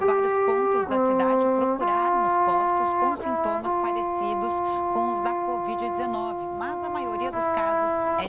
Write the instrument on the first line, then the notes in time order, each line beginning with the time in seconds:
trombone
0.00 G4
0.87 C4
1.80 F4
3.18 E4
3.64 F4
7.32 E4